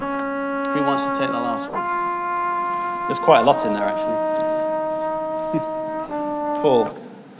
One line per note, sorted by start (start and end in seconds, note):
0.00 1.72 C#4
1.74 3.48 F4
3.48 6.08 D#4
6.08 6.92 D4